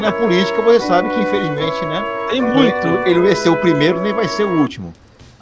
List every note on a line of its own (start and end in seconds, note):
0.00 0.78 C#4
0.00 0.77 E4
0.00 0.75 A#4
0.00 0.78 C#5
0.75 1.58 D4
0.75 1.55 F#4
0.75 1.92 B4
0.75 1.58 B4
1.58 2.37 C#4
1.58 2.37 E4
1.58 2.36 C#5
1.98 2.35 A#4
2.35 3.13 B3
2.35 3.13 F#4
2.35 4.29 B4
2.35 3.11 D5
3.11 3.91 G#3
3.11 4.67 E4
3.11 3.89 B4
3.90 4.67 C#4
3.90 4.67 C#5
4.29 4.67 A#4